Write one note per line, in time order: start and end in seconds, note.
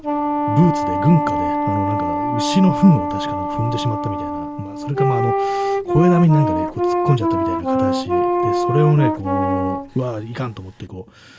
0.00 4.92 D4
4.92 5.82 G4
5.83 6.25 F4
6.25 6.70 D#4
6.73 7.17 F4
7.17 7.61 E4
7.61 8.05 C4
8.05 8.94 F4
8.94 9.17 D#4
9.20 9.87 C#4